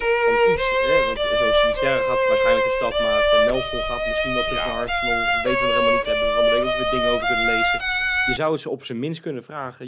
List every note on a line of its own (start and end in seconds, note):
0.00 0.56 A#4
0.56 1.15 C5
1.16 1.75 D5
1.75 2.91 C5
2.91 3.49 D5
3.53 4.86 D#5
4.87 5.45 F5
5.45 6.04 C#5
6.05 6.63 D5
6.63 7.22 D#5
7.22 7.79 F5
7.79 8.37 F#5